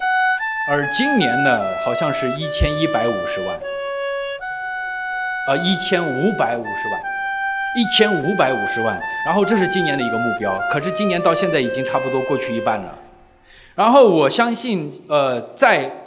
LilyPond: \new Staff \with { instrumentName = "clarinet" } { \time 4/4 \tempo 4 = 150 fis''4 a''4 gis''4 fis''4 | e''2 d''2~ | d''4 cis''2 fis''4~ | fis''1~ |
fis''8 a''4 g''2 fis''8~ | fis''8 g''2 a''4 f''16 a''16 | g''4 f''4 g''8 f''8 dis''4 | d''4 c''2. | }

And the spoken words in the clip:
而今年呢，好像是一千一百五十万，呃，一千五百五十万，一千五百五十万。然后这是今年的一个目标，可是今年到现在已经差不多过去一半了。然后我相信，呃，在